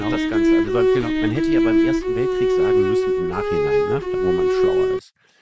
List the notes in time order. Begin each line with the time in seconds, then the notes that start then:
0.00 D#4
0.32 E4
0.67 F#4
1.01 D#4
1.35 E4
2.01 F#4
3.32 G#4
4.01 F#4